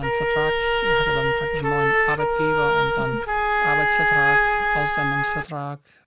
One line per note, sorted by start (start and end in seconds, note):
0.02 1.63 A#4
1.63 2.17 A4
2.18 3.27 A#4
3.27 5.45 G#4